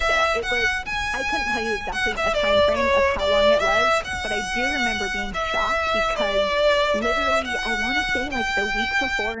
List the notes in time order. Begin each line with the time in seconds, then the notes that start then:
0.00 E5
0.42 F#5
0.85 G#5
1.92 F#5
2.16 E5
2.33 D5
2.74 C#5
3.19 D5
3.59 E5
4.04 F#5
5.33 E5
6.16 D5
7.01 E5
7.44 F#5
8.31 G5